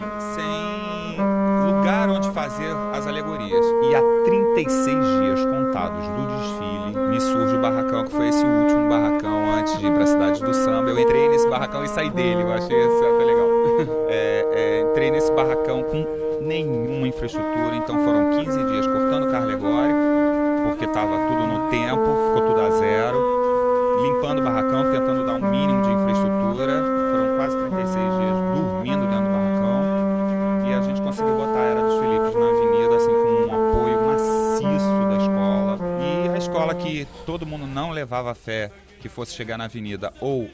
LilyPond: \new Staff \with { instrumentName = "bassoon" } { \time 4/4 \tempo 4 = 52 gis4 g4 gis4 ais4 | c'4 gis4 c'4 d'4 | dis'8 d'8 c'8 ais8 gis8 f8 ais4 | dis2. dis'8 d'8 |
c'4 d'4 dis'4 a4 | b4 c'4 g4 c'4 | fis4 g2 a4 | ais4 a4 g4 f4 | }